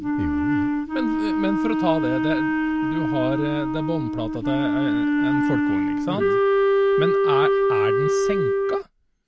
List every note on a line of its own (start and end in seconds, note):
0.00 0.86 D4
0.86 4.39 D#4
4.40 6.17 D4
6.17 8.82 G4